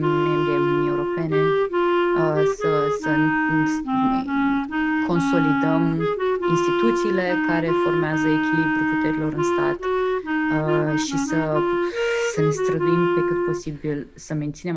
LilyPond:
\new Staff \with { instrumentName = "clarinet" } { \time 4/4 \tempo 4 = 141 f'2. g'4 | f'4. g'8 gis'4 dis'4~ | dis'4 c'4 cis'4 dis'4 | cis'2 gis'8 fis'8 f'4~ |
f'4 dis'4 f'4 dis'4~ | dis'2 f'4 fis'4 | dis'4 f'8 dis'8 cis'8 dis'8 f'4 | ais'4 gis'8 fis'8 f'2 | }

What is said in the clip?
membri ai Uniunii Europene, uh, să, să consolidăm instituțiile care formează echilibru puterilor în stat, Uh, și să, să ne străduim pe cât posibil să menținem